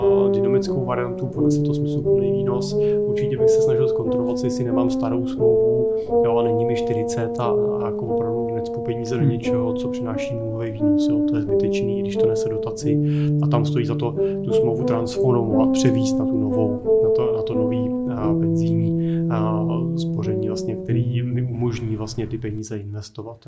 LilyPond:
\new Staff \with { instrumentName = "tuba" } { \time 4/4 \tempo 4 = 89 g4 fis4 d4 g4 | gis4 a4 b4 c'4 | a4 ais2 gis4 | ais2 b4 cis'4 |
d'4 g4 a4 d4~ | d4 g8 a8 b8 g8 c'4~ | c'8 b8 a4 b4 e4~ | e2 fis4 b,4 | }